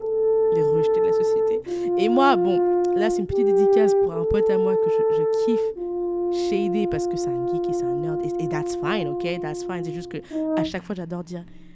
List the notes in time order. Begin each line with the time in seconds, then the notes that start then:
0.00 A4
1.66 F4
3.28 G4
4.12 A4
5.76 F4
10.30 D#4